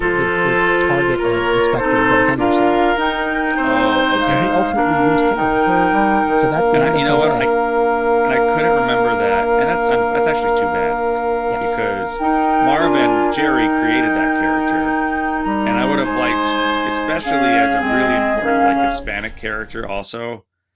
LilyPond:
<<
  \new Staff \with { instrumentName = "flute" } { \time 4/4 \tempo 4 = 101 c''2 cis''4 c''4 | f''4 g''2 f''4~ | f''4 g''2 f''4~ | f''1~ |
f''1~ | f''8 g''4 gis''4 g''4.~ | g''2 ais''4 gis''4~ | gis''4 f''4 dis''4 f''4 | }
  \new Staff \with { instrumentName = "oboe" } { \time 4/4 a'2 ais'4 a'4 | ais'2 c''2 | ais'1~ | ais'1~ |
ais'1~ | ais'1~ | ais'2. c''4~ | c''4 gis'2. | }
  \new Staff \with { instrumentName = "clarinet" } { \time 4/4 f'2. dis'4 | f'4 dis'2. | d'4 dis'2 d'4~ | d'1~ |
d'1~ | d'8 dis'4 f'4 dis'4.~ | dis'1~ | dis'4 cis'4 c'4 cis'4 | }
  \new Staff \with { instrumentName = "bassoon" } { \time 4/4 f2 ais4 c'4 | d'4 dis'4 c'4 gis4 | ais4 dis8 f8 g8 dis8 ais4~ | ais1~ |
ais1~ | ais8 dis'4 d'4 dis'4.~ | dis'2 g4 gis4~ | gis4 cis'4 gis4 dis8 cis8 | }
>>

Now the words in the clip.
the Oh. the target of Inspector Bill Henderson, Oh, okay. and he ultimately leaves town. So that's the and end I, of you know Jose. what? I and I couldn't remember that, and that's un, that's actually too bad. Yes, because Marv and Jerry created that character, and I would have liked, especially as a really important like Hispanic character, also,